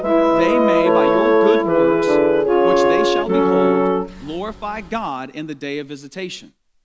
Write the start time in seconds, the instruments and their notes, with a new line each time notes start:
0.00 bassoon G#3, saxophone E4, horn B4, clarinet E5
0.44 clarinet D#5
0.83 bassoon A3, clarinet C#5
1.23 horn A4
1.64 bassoon E3, horn G#4, clarinet B4
2.05 bassoon D3
2.43 bassoon C#3, saxophone F4, clarinet C#5
3.25 bassoon F#3, saxophone C#4, horn F#4, clarinet A4